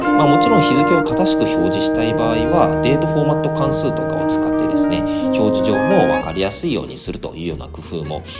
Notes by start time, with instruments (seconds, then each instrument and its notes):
0.00 tuba D4, trombone F4, horn A#4, trumpet F5
1.04 tuba D#4, trombone D#4, trumpet G5
2.10 tuba D#3
4.16 tuba D#4
4.70 tuba D4
5.20 tuba C4, horn C5
5.71 trumpet G#5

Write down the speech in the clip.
まあもちろん日付を正しく表示したい場合はデートフォーマット関数とかを使ってですね表示上も分かりやすいようにするというような工夫も